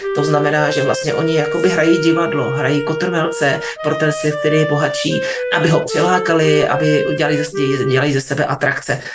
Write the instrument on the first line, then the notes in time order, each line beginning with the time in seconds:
clarinet
0.00 G4
0.55 C5
1.07 A#4
3.75 D#5
4.29 D5
5.08 C5
5.34 B4
5.87 A4
6.41 G4
6.69 C5
7.21 B4
7.51 G4